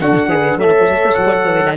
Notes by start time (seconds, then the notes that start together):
0.00 D4 F#4 A4 F#5
0.29 G#4 B4
0.57 A3 A4 C#5 E5
1.14 F#3 F#5